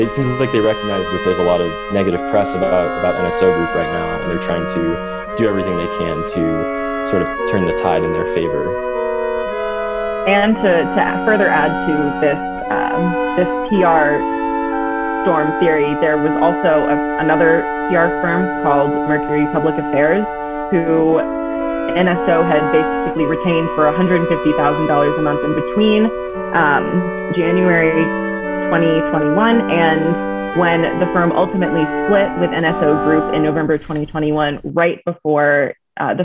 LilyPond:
<<
  \new Staff \with { instrumentName = "flute" } { \time 4/4 \tempo 4 = 57 dis''2 f''2 | dis''2 e''4 cis''4 | dis''4 e''4 fis''2~ | fis''4 a''4 g''4 fis''4~ |
fis''1 | e''4 fis''4 d''2~ | d''2 cis''4 d''4 | b'4 a'2 g'4 | }
  \new Staff \with { instrumentName = "oboe" } { \time 4/4 c''2 cis''2~ | cis''4 c''4 cis''2 | b'2 ais'2 | b'4 a'2.~ |
a'1~ | a'8 b'8 cis''4 b'2~ | b'4 a'2. | g'2 fis'4 d'4 | }
  \new Staff \with { instrumentName = "clarinet" } { \time 4/4 gis'2. ais'4~ | ais'4 gis'2 fis'4~ | fis'4 gis'4 cis'2 | d'4 e'2 d'4~ |
d'1 | e'4 cis'4 fis'2~ | fis'2 e'4 d'4~ | d'4 e'4 d'8 c'8 b4 | }
  \new Staff \with { instrumentName = "bassoon" } { \time 4/4 gis2 cis'8 c'8 ais8 gis8 | fis4 gis4 cis'4 ais4 | b8 ais8 gis4 fis2 | b4 cis'2 d'4~ |
d'4 d2 d'4 | cis'4 ais4 b2~ | b4 fis4 a8 g8 fis8 d8 | g4 c4 d4 g,4 | }
>>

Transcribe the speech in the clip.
It seems like they recognize that there's a lot of negative press about about NSO Group right now, and they're trying to do everything they can to sort of turn the tide in their favor. And to to further add to this um, this PR storm theory, there was also a, another PR firm called Mercury Public Affairs who NSO had basically retained for $150,000 a month in between um, January 2021 and when the firm ultimately split with NSO Group in November 2021, right before uh, the